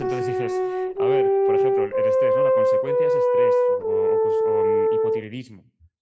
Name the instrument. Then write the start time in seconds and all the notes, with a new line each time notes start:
horn
0.00 F#4
0.95 G4
1.91 C5
2.85 B4
3.81 A4